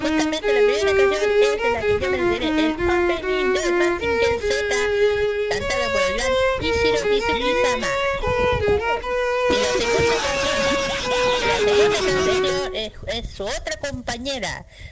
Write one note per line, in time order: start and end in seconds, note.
0.00 0.38 D#4
0.42 0.80 G#4
0.80 1.19 G4
1.19 1.57 G#4
1.57 1.77 A#4
1.80 2.00 G#4
2.01 2.18 F#4
2.18 2.38 F4
2.41 2.78 D#4
2.78 3.18 F4
3.22 3.62 F#4
3.62 3.99 F4
3.99 4.39 A#4
4.40 5.59 G#4
5.59 6.19 C#5
6.20 6.60 C5
6.61 7.01 A#4
7.02 7.19 G#4
7.19 7.39 A#4
7.39 7.79 B4
7.80 8.20 C#5
8.21 8.60 B4
8.60 8.79 G#4
8.79 8.99 A#4
9.02 9.79 B4
9.79 10.19 A#4
10.21 11.01 C#5
11.02 11.40 B4
11.40 11.58 A#4
11.58 11.98 G#4
11.99 12.79 F#4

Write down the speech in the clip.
Justamente la primera canción es de la que yo mencioné, el opening de Mazinger Z, cantado por el gran Ishiro Mizuki-sama. Y la segunda canción, la segunda canción es, es su otra compañera